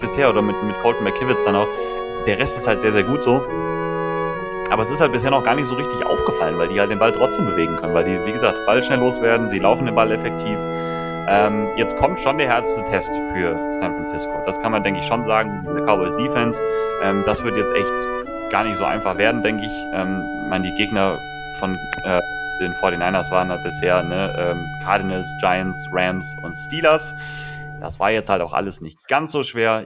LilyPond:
<<
  \new Staff \with { instrumentName = "oboe" } { \time 4/4 \tempo 4 = 69 cis''2. dis''4 | cis''2 dis''2 | e''4 fis''2 e''4~ | e''2. fis''4~ |
fis''2. e''4 | d''4 e''4 fis''2~ | fis''1~ | fis''1 | }
  \new Staff \with { instrumentName = "flute" } { \time 4/4 ais'4 b'4 cis''4. b'8~ | b'4 ais'4 b'2~ | b'4 cis''4 b'8 fis'8 gis'4~ | gis'4 a'2.~ |
a'2 d''4 cis''4 | b'4 a'2.~ | a'1~ | a'1 | }
  \new Staff \with { instrumentName = "horn" } { \time 4/4 fis'4 gis'4 fis'2 | gis'4 fis'2. | e'2 dis'4 b4~ | b4 cis'8 d'8 e'8 cis'8 d'4~ |
d'2 a'4. g'8 | fis'4 e'4 d'2~ | d'1~ | d'1 | }
  \new Staff \with { instrumentName = "tuba" } { \time 4/4 fis4. gis8 ais4 b4 | e4 fis4 b4 a4 | gis4 a4 b4 e4~ | e4 a8 b8 cis'8 a8 d'4~ |
d'4 d4 d'4 a4 | b4 cis'4 d'2 | d1~ | d1 | }
>>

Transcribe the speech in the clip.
bisher, oder mit, mit Colton McKivitz dann auch, der Rest ist halt sehr, sehr gut so. Aber es ist halt bisher noch gar nicht so richtig aufgefallen, weil die halt den Ball trotzdem bewegen können, weil die, wie gesagt, Ball schnell loswerden, sie laufen den Ball effektiv. Ähm, jetzt kommt schon der härteste Test für San Francisco. Das kann man, denke ich, schon sagen, dieser Cowboys Defense. Ähm, das wird jetzt echt gar nicht so einfach werden, denke ich. Ähm, meine, die Gegner von äh, den 49ers waren halt bisher ne, ähm, Cardinals, Giants, Rams und Steelers. Das war jetzt halt auch alles nicht ganz so schwer.